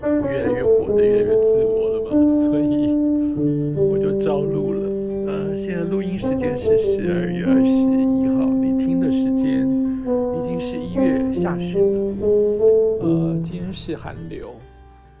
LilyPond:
\new Staff \with { instrumentName = "tuba" } { \time 4/4 \tempo 4 = 143 d'8 cis'8 b8 a8 gis4 a4~ | a4 d'2. | d4 g2.~ | g2~ g8. c'8 b8 a16~ |
a16 g8 f4 c'2~ c'16~ | c'1 | b2 c'4 f4 | g4 gis4 a4 e4 | }